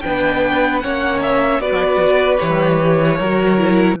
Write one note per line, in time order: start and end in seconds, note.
0.00 0.84 B3
0.00 0.82 D4
0.00 0.82 B4
0.00 0.79 G5
0.79 1.59 A#3
0.79 1.61 C#4
0.79 1.61 C#5
0.79 1.19 F#5
1.22 1.60 E5
1.59 2.38 B3
1.59 2.37 F#4
1.59 3.17 B4
1.59 2.38 D5
2.37 3.19 E3
2.37 3.16 G4
2.37 3.96 C#5
3.17 3.96 F#3
3.17 3.57 F#4
3.17 3.96 A#4
3.57 3.96 E4